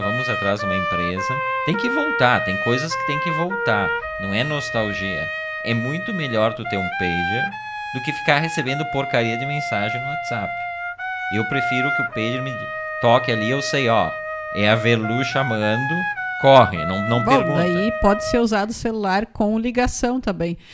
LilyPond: \new Staff \with { instrumentName = "trumpet" } { \time 4/4 \tempo 4 = 104 dis''4 d''4 c''4 ais'4 | dis''4 c''4 ais'4 dis''4~ | dis''2.~ dis''8 f''8 | g''4 gis''2 f''4~ |
f''2. fis''4 | f''4 dis''2.~ | dis''2 f''8 fis''8 gis''4 | fis''4 e''4 dis''2 | }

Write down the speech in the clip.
Vamos atrás de uma empresa. Tem que voltar, tem coisas que tem que voltar. Não é nostalgia. É muito melhor tu ter um pager do que ficar recebendo porcaria de mensagem no WhatsApp. Eu prefiro que o pager me toque ali, eu sei, ó, é a Velu chamando, corre, não, não Bom, pergunta. daí pode ser usado o celular com ligação também.